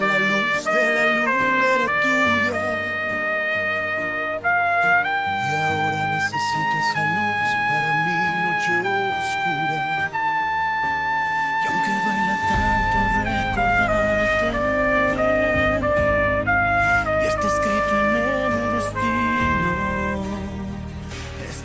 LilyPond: \new Staff \with { instrumentName = "trumpet" } { \time 4/4 \tempo 4 = 95 d''4 dis''4 c''4 d''4 | dis''2. f''4 | g''2 ais''4 gis''4~ | gis''2 g''2 |
a''1~ | a''4 g''8 f''8 dis''4 d''4 | dis''4 d''4 f''4 dis''8 d''8~ | d''2 c''2 | }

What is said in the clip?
la luz de la luna era tuya? Y ahora necesito esa luz para mi noche oscura. Y aunque baila tanto recordarte, y está escrito en el destino, es